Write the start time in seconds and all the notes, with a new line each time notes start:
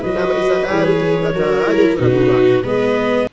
0.00 F#3 F#4 B4 D#5
0.65 E3 G#4 C#5
1.33 F#3 F#4 A#4
1.65 E4
1.97 B2 D#4 F#4 B4
2.63 G#3 B3 B4 D#5